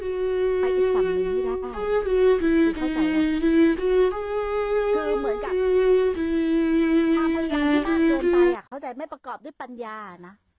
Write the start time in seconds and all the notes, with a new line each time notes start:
0.00 F#4
1.73 G#4
2.05 F#4
2.40 E4
2.75 D#4
3.41 E4
3.77 F#4
4.11 G#4
5.46 F#4
6.15 E4
7.50 D4
7.86 E4
8.21 F4